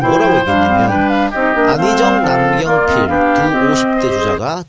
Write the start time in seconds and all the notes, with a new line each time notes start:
0.00 E3 E4 C5 G5
0.22 F3
0.45 G3 D4 F5
0.68 C4
0.87 D4 B4 G5
1.08 F5
1.30 C4 D#4 G4 D#5
1.54 A#3 D4
1.75 A3 C4 C5 F5
2.00 G3
2.20 F3 A4
2.64 A#3 F4 D5
2.86 C4 D#5
3.05 B3 D4 G4 F5
3.49 C4 D#5
3.96 C5
4.07 G4
4.17 G#4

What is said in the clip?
뭐라고 얘기했냐면 안희정, 남경필 두 50대 주자가